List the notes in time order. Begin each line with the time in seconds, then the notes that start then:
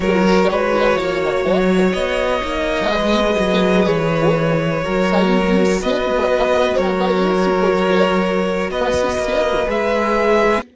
0.00 F#3 F#4 A#4 C#5
0.49 G#3 B4
0.98 A#3 C#5
1.45 F#3
1.93 B3 D#5
2.41 A#3 D#4
2.86 G#3 G#4 B4
3.39 F#3
3.86 E3 C#5
4.82 F#3 F#4 A#4
5.81 B3 B4 D#5
6.76 F#3 A#4 C#5
8.69 B3 B4 D#5
9.18 A#3
9.66 G#3 G#4 E5